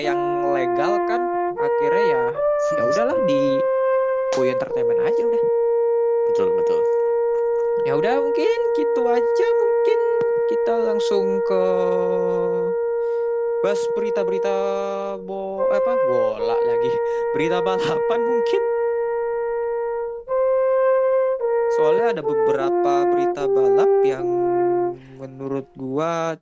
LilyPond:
\new Staff \with { instrumentName = "horn" } { \time 4/4 \tempo 4 = 77 f'2 ais'4 d''4 | c''2 ais'2~ | ais'1~ | ais'1~ |
ais'1 | c''4 ais'2.~ | ais'2 c''4. ais'8~ | ais'8 a'8 f'4 g'4 f'4 | }